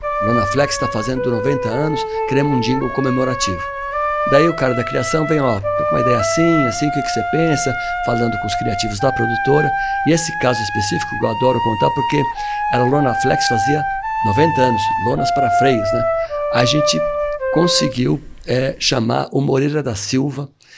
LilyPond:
\new Staff \with { instrumentName = "flute" } { \time 4/4 \tempo 4 = 107 d''4 cis''4 b'4 a'4~ | a'4 cis''2 d''4 | e''2 d''4 e''4 | f''1 |
g''2 gis''2 | ais''2 gis''4 g''4~ | g''4 a''2 f''4 | e''4 d''2 c''4 | }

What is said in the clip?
Lona Flex está fazendo 90 anos, queremos um jingle comemorativo. Daí o cara da criação vem, ó, com uma ideia assim, assim, o que, que você pensa? Falando com os criativos da produtora. E esse caso específico que eu adoro contar, porque era Lona Flex fazia 90 anos, lonas para freios, né? A gente conseguiu eh, chamar o Moreira da Silva,